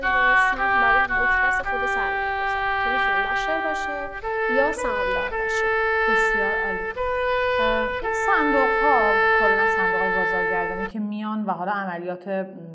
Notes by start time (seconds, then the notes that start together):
0.01 F#4
0.57 G4
1.08 F#4
1.64 G4
4.22 A4
4.77 B4
5.30 A4
6.96 B4
8.03 A4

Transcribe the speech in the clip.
سهم برای مختص خود سرمایه گذاره که می‌تونه ناشر باشه یا سهامدار باشه. بسیار عالی. این صندوق ها کلا صندوق های بازارگردانی که میان و حالا عملیات